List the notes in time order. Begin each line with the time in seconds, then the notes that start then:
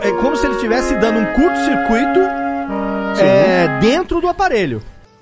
0.00 A#3 F4 A#4 C#5
0.34 F#4
0.63 C4 F4 G#4
0.69 D#5
0.99 D#4
1.33 C#4 F5
2.67 G3 A#4 D#5
3.34 G#3 C4 G#4